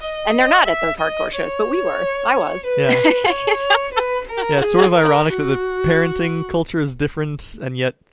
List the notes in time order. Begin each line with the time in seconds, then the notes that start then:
0.00 D#5
0.63 E5
0.98 D#5
1.32 C#5
2.63 B4
3.26 C#5
3.91 B4
4.28 A#4
4.61 G#4
4.93 A#4
5.28 F#4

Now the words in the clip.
and they're not at those hardcore shows but we were. I was. Yeah. Yeah it's sort of ironic that the parenting culture is different and yet